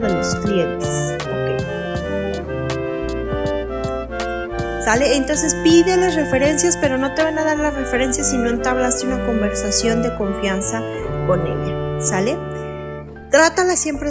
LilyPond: <<
  \new Staff \with { instrumentName = "clarinet" } { \time 4/4 \tempo 4 = 147 f''4 c''4 d''4 dis''4 | d''2 c''2 | d''4 e''4 f''4 g''4~ | g''4 a''2.~ |
a''2. g''4 | f''4 e''4 d''2 | e''4 d''4 cis''4 d''4~ | d''1 | }
  \new Staff \with { instrumentName = "clarinet" } { \time 4/4 a'2~ a'8 b'8 c''4~ | c''4 b'4 g'2~ | g'2 c''4 d''4 | c''1~ |
c''2 d''2 | b'4 c''4 b'2~ | b'4 a'2.~ | a'1 | }
  \new Staff \with { instrumentName = "horn" } { \time 4/4 c'4 f'2 g'4 | gis'8 f'8 d'8 g'16 f'16 e'2 | d'4 c'4 f'2 | e'4 f'2.~ |
f'2. g'4~ | g'1~ | g'4 fis'4 e'4 fis'4~ | fis'1 | }
  \new Staff \with { instrumentName = "double bass" } { \time 4/4 f2 d4 c4 | f4 g4 c4 c'4 | b4 c'4 a4 ais4 | c'4 f2.~ |
f4 f'8 e'8 d'8 c'8 b4 | g4 c'4 g2 | e4 a4 a,4 d4~ | d1 | }
>>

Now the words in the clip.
de los clientes, ¿ok? ¿Sale? Entonces pídeles referencias, pero no te van a dar las referencias si no entablaste una conversación de confianza con ella. ¿Sale? Trátala siempre